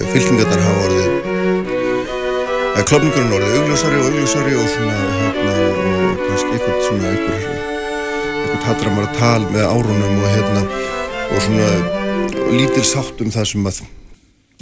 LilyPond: <<
  \new Staff \with { instrumentName = "violin" } { \time 4/4 \tempo 4 = 146 cis''1 | b'4 dis''4 e''4 fis''8 e''8 | d''4 e''4 cis''4 fis''4~ | fis''8 e''8 d''4 cis''4 b'4 |
d''4 e''4 fis''2~ | fis''1 | d''2 e''4 f''8 e''8 | d''2 c''2 | }
  \new Staff \with { instrumentName = "violin" } { \time 4/4 ais'4 gis'8 ais'8 b'4 ais'4 | fis'4 b'2 cis''4 | b'2 a'2 | cis''4 fis'8 b'4 ais'8 fis'4 |
b'4 a'2.~ | a'1 | b'2 c''2~ | c''4 b'4 g'2 | }
  \new Staff \with { instrumentName = "viola" } { \time 4/4 fis'4 gis'4 fis'8 f'8 fis'4 | dis'4 fis'4 g'4 fis'4~ | fis'4 e'2 d'4 | cis'4 d'8 e'8 fis'4 d'4 |
fis'4 e'4 d'2~ | d'1~ | d'4 g'2 a'4~ | a'4 g'8 f'8 e'2 | }
  \new Staff \with { instrumentName = "cello" } { \time 4/4 fis4 f4 cis4 fis4 | b,4 b2 ais4 | b8 a8 gis4 a4 d'4 | ais4 b4 fis4 b4~ |
b4 cis'4 d'2 | d1 | g2 c'8 b8 a8 g8 | f4 g4 c2 | }
>>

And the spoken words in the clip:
fylkingarnar hafa orðið eða klopningurinn orðið augljósari og augljósari og svona hérna og, og, og kannski eitthvað svona einhver eitthvað hatramara tal með árunum og hérna og svona og lítil sátt um það sem að